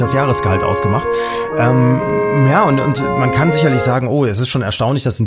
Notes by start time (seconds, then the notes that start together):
0.00 C#3 F4 G#4 C#5
0.51 C#4
1.00 A#3 A#4
1.49 D#3 D#4
1.98 G#3 G#4 C5
2.95 C#4 F4 F5
3.22 C4
3.45 A#3 A#4 C#5
3.70 G#4 C5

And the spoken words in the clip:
das Jahresgehalt ausgemacht. Ähm, ja, und, und man kann sicherlich sagen, oh, es ist schon erstaunlich, dass in